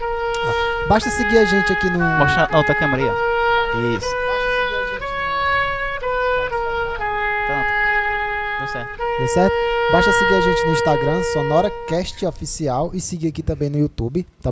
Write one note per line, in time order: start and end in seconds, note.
0.00 1.00 A#4
1.00 1.98 G#4
1.98 2.48 F#4
2.49 2.99 G#4
2.99 3.99 A#4
4.01 5.00 B4
5.00 6.00 C#5
6.01 6.50 B4
6.50 6.99 A#4
6.99 8.99 G#4
8.99 11.99 A#4